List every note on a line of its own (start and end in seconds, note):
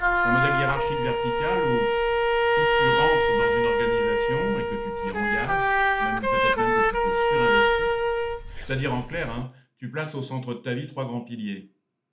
0.00 0.73 F4
0.75 5.13 A#4
5.13 5.47 G#4
5.47 6.20 G4
6.22 6.56 C5
6.56 6.93 A4
6.93 8.39 A#4